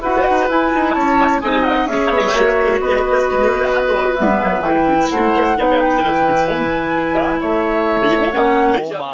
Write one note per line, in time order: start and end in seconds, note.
0.00 0.23 E4
0.00 0.49 F#4
0.00 0.94 B4
0.00 0.48 F#5
0.29 0.48 D#4
0.48 0.71 E4
0.48 1.41 E4
0.48 0.93 G#5
0.74 0.95 D#4
0.93 1.42 C#4
0.93 1.40 C#5
0.93 1.39 A5
1.40 1.86 C4
1.40 1.88 D#4
1.40 1.90 D#5
1.40 1.63 G#5
1.63 1.86 F#5
1.86 2.09 C#4
1.86 2.34 G#4
1.86 2.81 C#5
1.86 2.79 E5
2.09 2.32 B3
2.33 2.79 A#3
2.33 4.17 F#4
2.79 4.18 B3
2.79 5.11 B4
2.79 4.15 D#5
4.15 4.42 G3
4.15 4.63 B3
4.15 4.61 E5
4.43 4.60 F#3
4.60 5.06 E3
4.60 5.56 E4
4.60 5.08 G5
5.09 5.57 A3
5.09 5.57 C5
5.09 5.78 F#5
5.56 6.03 B3
5.56 6.02 D#4
5.56 7.40 B4
5.79 6.48 G5
6.03 7.41 E3
6.03 8.32 E4
6.49 7.41 G#5
7.40 8.34 A3
7.40 8.78 C#5
7.40 8.32 E5
8.32 8.78 A#3
8.32 8.78 C#4
8.32 8.78 F#5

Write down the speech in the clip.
Ja, Was, was würde Leuten an dem ich höre mir hinterher wieder das Genöle an. Oh, Feiertage fühlt sich für die Gäste. Ja, wer hat dich denn dazu gezwungen? Ja? Welcher, welcher, Oma. welcher, Oma.